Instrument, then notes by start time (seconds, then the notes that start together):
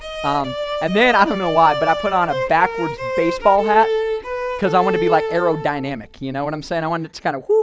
violin
0.00 D#5
0.44 D5
0.87 D#5
1.26 D5
2.28 C5
2.54 A#4
2.97 C5
3.40 A#4
3.58 A4
4.23 B4
4.62 A4